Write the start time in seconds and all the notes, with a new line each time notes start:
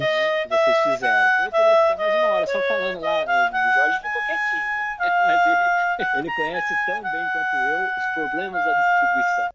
0.00 D#5
0.50 E5
1.01 F#5
1.51 E5
1.97 D#5
2.46 C#5
3.01 D#5
3.26 F5
3.51 F#5
4.01 G#5
4.98 F5
5.97 F#5
6.26 A#5
6.52 G#5
7.02 F#5
8.52 F5